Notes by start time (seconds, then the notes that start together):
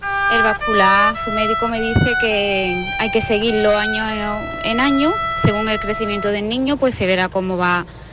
0.01 G4
0.60 D5
1.14 E5
1.74 F#5
2.29 G5
3.47 F#5
4.07 E5